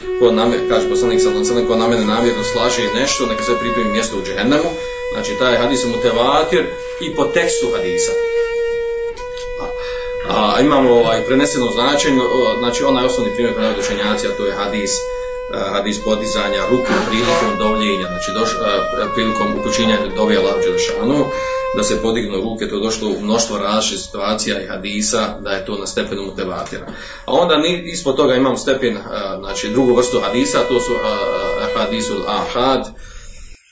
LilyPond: \new Staff \with { instrumentName = "viola" } { \time 4/4 \tempo 4 = 59 fis'2 b'4 cis''4 | b'2. ais'4~ | ais'4 b'2.~ | b'2.~ b'8. c''16~ |
c''8. cis''4 dis''4 cis''8 c''8 ais'16~ | ais'8. c''4 cis''2~ cis''16~ | cis''1~ | cis''4 b'2. | }